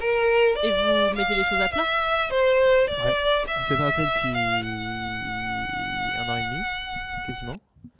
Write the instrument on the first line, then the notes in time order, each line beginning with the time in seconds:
violin
0.00 A#4
0.55 D5
1.15 F5
1.72 E5
2.30 C5
2.87 D5
3.47 E5
4.34 F5
4.62 F#5